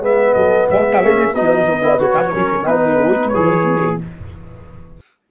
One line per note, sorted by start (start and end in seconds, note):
0.00 0.33 G#3
0.00 1.01 B3
0.00 0.35 B4
0.00 0.34 E5
0.34 0.69 F#3
0.34 0.68 A4
0.34 0.66 D#5
0.69 1.01 G#3
0.69 1.34 G#4
0.69 1.34 E5
1.01 1.34 A#3
1.01 1.34 C#4
1.34 1.99 B3
1.34 1.81 D#4
1.34 1.67 F#4
1.34 2.00 D#5
1.68 2.31 B4
1.81 1.98 E4
1.98 2.31 F#4
1.98 2.32 F#4
1.98 2.66 C#5
2.31 2.65 F#3
2.31 2.66 C#4
2.31 2.64 A#4
2.65 3.31 B3
2.65 3.32 D#4
2.65 3.97 B4
2.65 3.28 B4
3.28 4.00 G#4
3.28 3.94 C#5
3.35 4.01 E3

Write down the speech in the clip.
Fortaleza esse ano jogou as oitavas de final, ganhou 8 milhões e meio.